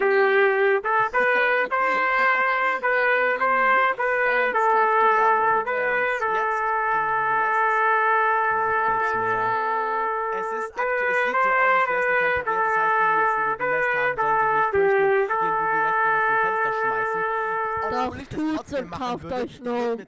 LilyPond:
\new Staff \with { instrumentName = "trumpet" } { \time 4/4 \tempo 4 = 106 g'4. a'8 b'4 c''4~ | c''4 b'4 c''4 b'4 | a'2 b'4 a'4~ | a'1~ |
a'2. b'4 | c''4 b'4 a'2 | b'4 a'4 g'4 a'4~ | a'1 | }